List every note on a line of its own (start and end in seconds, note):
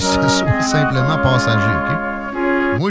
0.00 0.47 F#3
0.00 0.46 C#4
0.00 0.45 A#4
0.00 0.92 D#5
0.45 0.93 G#3
0.45 0.93 C4
0.45 0.68 G#4
0.70 0.92 F#4
0.92 2.31 C#3
0.92 2.33 G#3
0.92 2.32 F4
0.92 2.78 C#5
2.31 2.78 C#4
2.31 2.79 F4
2.31 2.79 G#4